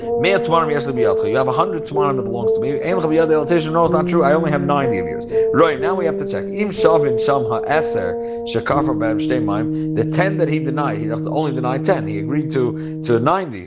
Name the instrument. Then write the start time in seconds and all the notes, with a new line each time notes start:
tuba
0.00 A#3
0.93 A3
1.92 G3
2.40 A3
2.88 A#3
3.84 F3
4.80 A#3
5.30 A3
5.78 G3
6.75 A3
7.71 A#3
8.71 D#3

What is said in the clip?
Mea tmarim yesli biyadcha. You have a hundred tmarim that belongs to me. Ein chabiyad elitation. No, it's not true. I only have 90 of yours. Right, now we have to check. Im shavin sham ha'eser shekafar b'hem shtei maim. The 10 that he denied, he only denied 10. He agreed to, to 90.